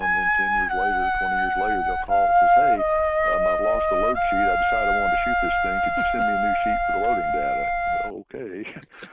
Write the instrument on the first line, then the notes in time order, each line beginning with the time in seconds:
flute
0.00 G#5
0.67 F#5
2.08 F5
2.76 D#5
4.14 F5